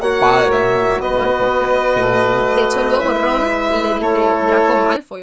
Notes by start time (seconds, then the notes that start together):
0.00 A#3 F#4 C#5 F#5
0.51 E5
0.99 B3 B4 D#5
2.00 A3
3.00 G#3 E4 E5
4.01 A3 A4 C#5